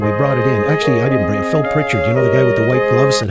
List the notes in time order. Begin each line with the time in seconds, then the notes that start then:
0.00 G#3 G#4 C5 D#5
0.81 A#3 C#5
1.07 C4 D#5
1.62 C#4 F5
1.90 C#5
2.14 G3 A#4 D#5
2.69 G#3 G#4 C5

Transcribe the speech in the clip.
We brought it in. Actually, I didn't didn't bring it. Phil Pritchard, you know the guy with the white gloves that